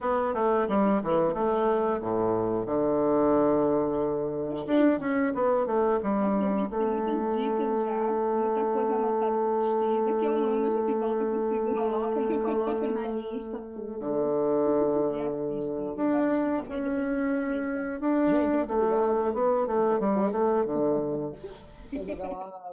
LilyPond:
\new Staff \with { instrumentName = "bassoon" } { \time 4/4 \tempo 4 = 90 b8 a8 g8 e8 a4 a,4 | d2. d'8 cis'8 | b8 a8 g4 a2~ | a1~ |
a1~ | a4 d2. | d'4 cis'2 d'4 | a4 b8 a8 g8 a8 d4 | }